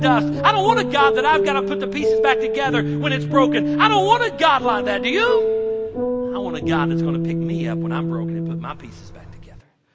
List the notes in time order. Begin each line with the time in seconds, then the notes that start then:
0.00 D4
0.34 C#4
0.65 B3
0.98 A3
1.31 G3
2.00 A3
2.65 D3
3.30 D4
3.92 C#4
4.60 B3
5.25 A3
5.95 B3
6.61 E3